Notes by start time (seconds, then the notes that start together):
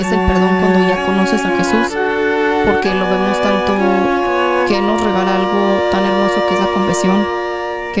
0.00 F#3 F#4 C#5 A5
0.95 C#4 G#5
1.44 F4
1.66 B4
1.88 D4 F#4 A4 F#5
2.83 B3 D5 G#5
3.74 C#4 F4 C#5
4.25 B3
4.68 A#3 D5 A#5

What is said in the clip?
es el perdón cuando ya conoces a Jesús. Porque lo vemos tanto que nos regala algo tan hermoso que es la confesión, que